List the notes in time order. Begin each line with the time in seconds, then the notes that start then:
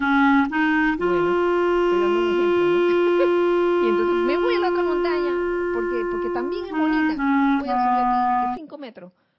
0.00 C#4
0.49 D#4
0.97 F4
6.69 D#4
7.14 C#4
7.64 B3